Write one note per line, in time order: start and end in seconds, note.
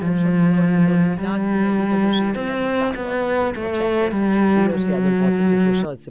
0.00 1.17 F3
1.17 2.35 G3
2.35 2.94 C4
2.95 3.54 B3
3.55 4.11 A3
4.11 4.70 G3
4.70 5.85 F#3